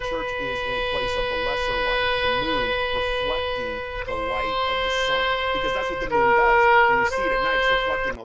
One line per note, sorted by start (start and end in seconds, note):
0.00 4.04 B4
4.06 6.10 C5
6.10 7.10 A#4
7.10 8.12 C5